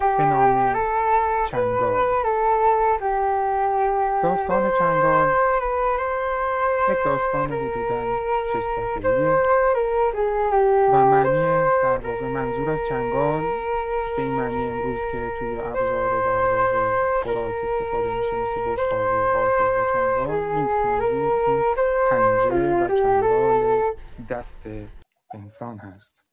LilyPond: \new Staff \with { instrumentName = "flute" } { \time 4/4 \tempo 4 = 80 g'4 a'4 b'4 a'4 | g'2 c''4. b'8 | c''2 ais'2 | c''4 ais'8 gis'8 g'4 c''4 |
ais'1~ | ais'4 c''2 ais'4~ | ais'4 c''2 gis'4 | ais'4 c''4 f'8 g'8 a'4 | }